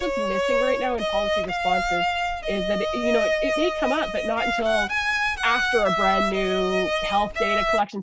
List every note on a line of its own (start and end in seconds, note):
0.00 0.97 C#5
0.98 1.47 D#5
1.48 2.42 F5
2.42 4.37 D#5
4.37 4.61 F5
4.65 4.89 F#5
4.89 5.37 G#5
5.37 5.85 F#5
5.85 6.33 E5
6.33 7.30 D#5
7.35 7.80 E5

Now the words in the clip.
what's missing right now in policy responses is that, it, you know, it, it may come up, but not until after a brand new health data collection